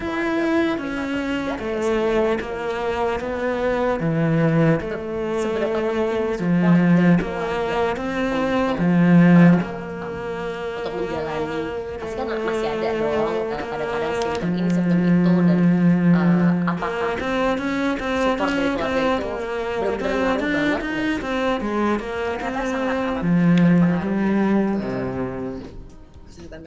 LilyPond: \new Staff \with { instrumentName = "cello" } { \time 4/4 \tempo 4 = 75 e'4 cis'4 a4 ais4 | b4 e4 a2 | f4 ais4 c'4 f4 | ais2. a4~ |
a4 ais4 f2~ | f4 ais8 c'8 cis'8 c'8 cis'8 c'8 | ais4 c'8 d'8 dis'8 c'8 gis8 ais8 | c'4 f4 g4 c4 | }